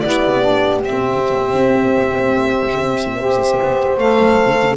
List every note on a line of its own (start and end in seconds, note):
0.00 0.83 B3
0.00 0.40 E4
0.00 3.19 G4
0.00 0.79 D5
0.40 0.80 D4
0.83 3.59 C4
0.83 3.18 C4
0.83 3.98 E5
3.18 3.97 G4
3.18 4.74 C5
3.62 3.97 B3
3.97 4.74 A3
3.97 4.74 A4
3.97 4.74 F5